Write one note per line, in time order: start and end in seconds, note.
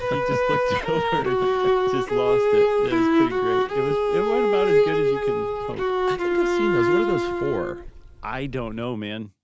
0.00 0.82 B4
0.84 1.24 A#4
1.24 2.07 F#4
2.08 2.91 G#4
2.91 3.30 E4
3.30 3.68 F#4
3.68 5.74 G#4
5.78 6.18 F#4
6.18 7.82 F4